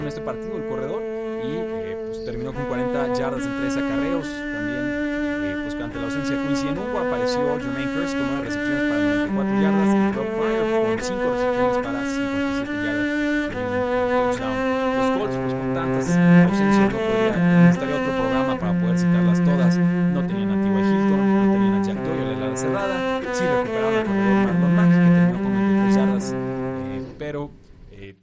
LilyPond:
\new Staff \with { instrumentName = "cello" } { \time 4/4 \tempo 4 = 71 a2. b4 | cis'4 d'2 cis'4 | b4 cis'4 d'4 g4 | a4 b4 cis'4 d'4 |
b4 c'4 c4 f8 g8 | a8 f8 c'4 f2 | g2 c4 c'8 b8 | a8 g8 f4 g4 c4 | }